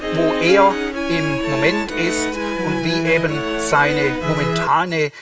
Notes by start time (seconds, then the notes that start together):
0.00 C4 D#4 G#4 D#5
0.46 C#4 F5
0.67 D#4 F#5
0.93 E4 C#5 G#5
1.41 A3 A5
1.63 G#3
1.87 A3 D#4 B4 F#5
2.33 G#3 E4 G#5
2.58 F#3
2.81 E3
3.05 C#5
3.15 D#5
3.28 A3 C#5 F#5
3.74 B3 D#4 B4
4.20 E3 G#4 E5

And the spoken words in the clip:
wo er im Moment ist und wie eben seine momentane